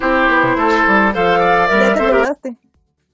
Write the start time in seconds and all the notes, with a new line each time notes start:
0.00 C4 E4 G4 C5
0.27 B3
0.55 A3 A4
0.87 G3
1.13 F3 A4 C5 F5
1.39 D5
1.67 G3 A#4 E5
1.98 C4 A4 C5
2.11 G4 A#4